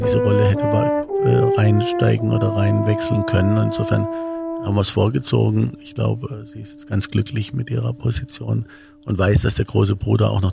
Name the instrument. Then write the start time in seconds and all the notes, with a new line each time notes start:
horn
0.00 B3
0.53 D4
1.08 G4
1.61 F4
2.17 E4
4.86 D4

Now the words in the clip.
diese Rolle hätte äh, reinsteigen oder reinwechseln können. Insofern haben wir es vorgezogen. Ich glaube, sie ist jetzt ganz glücklich mit ihrer Position und weiß, dass der große Bruder auch noch